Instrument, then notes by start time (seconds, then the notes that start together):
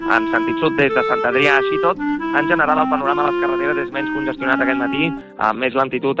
clarinet
0.00 E4
0.87 A4
1.29 G4
1.96 D4
2.18 E4
2.62 C4
3.03 F4
3.91 D#4
4.37 C#4